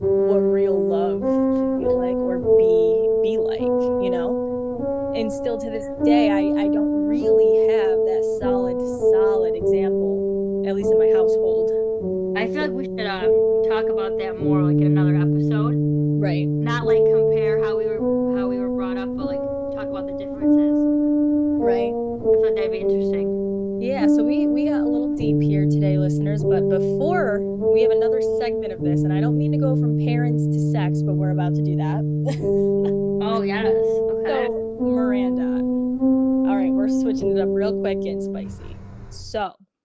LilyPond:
\new Staff \with { instrumentName = "tuba" } { \time 4/4 \tempo 4 = 50 g4 c'8 b8 a4 b4 | cis'4 d'4 a4 b8 a8 | g4 a4 fis4 a4 | d2 a4 b4 |
cis'4 d'4 ais8 a8 g4 | d'4 d4 g4 a4 | d2. g4 | a4 b4 c'4 g4 | }